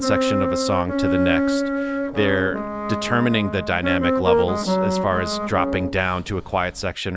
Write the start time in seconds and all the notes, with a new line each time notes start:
0.00 C4
0.87 C#4
2.12 C#3
2.53 G#3
3.82 C#4
4.00 C4
4.24 A#3
4.46 G#3
4.65 F#3
5.10 G#3
5.50 C#3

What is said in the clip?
section of a song to the next. They're determining the dynamic levels as far as dropping down to a quiet section